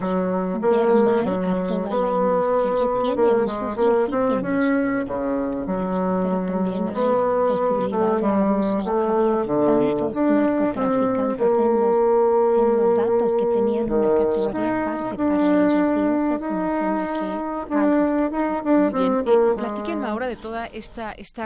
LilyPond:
\new Staff \with { instrumentName = "bassoon" } { \time 4/4 \tempo 4 = 95 fis4 ais4 fis4 b4~ | b4 ais8 gis8 ais8 c'8 cis'4 | cis4 fis2 b4~ | b8 a8 g4 a4 d4 |
d'4 c'4 ais2~ | ais2 dis4 dis'4 | d'2 dis'2 | d'4 dis'8 d'8 c'8 ais8 gis4 | }